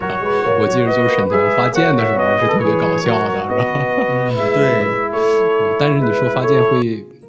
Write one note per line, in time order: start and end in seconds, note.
0.00 0.20 F#3
0.00 1.29 F#4
0.00 0.22 A#4
0.00 0.84 C#5
0.20 0.42 G#3
0.20 0.43 B4
0.43 0.65 A#3
0.43 0.86 C#5
0.66 0.87 F#3
0.85 1.06 B3
0.85 1.72 B4
0.85 1.28 D#5
1.06 1.28 A#3
1.29 1.71 G#3
1.29 1.73 G#4
1.29 1.74 E5
1.71 2.14 A#3
1.71 2.39 F#4
1.71 2.37 C#5
1.71 1.96 F#5
1.97 2.18 E5
2.14 2.58 B3
2.14 2.60 D#5
2.37 2.48 G#4
2.37 3.02 B4
2.48 2.58 A4
2.60 3.03 E3
2.60 3.04 G#4
2.60 3.46 C#5
3.02 3.47 F#3
3.02 4.33 F#4
3.02 3.45 A#4
3.46 4.35 B3
3.46 5.09 B4
3.46 4.35 D#5
4.33 5.11 G#3
4.33 6.82 E4
4.33 5.12 E5
5.10 5.97 A3
5.10 5.97 A4
5.10 5.99 C#5
5.97 6.40 G#3
5.97 6.42 B4
5.97 6.41 B4
6.41 6.82 A3
6.41 6.82 A4
6.41 6.82 C#5